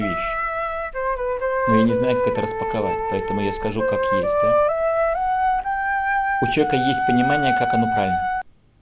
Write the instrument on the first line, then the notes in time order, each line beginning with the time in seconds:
flute
0.00 E5
0.93 C5
1.15 B4
1.40 C5
1.87 B4
2.34 A4
3.78 C5
4.22 D5
4.68 E5
5.14 F#5
5.63 G5
6.57 F#5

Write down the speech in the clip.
вещи. Но я не знаю, как это распаковать, поэтому я скажу, как есть. Да? У человека есть понимание, как оно правильно.